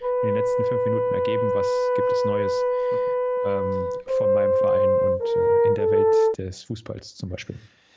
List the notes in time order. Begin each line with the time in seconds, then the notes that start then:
0.00 B4
4.06 C5
5.20 A#4
5.77 A4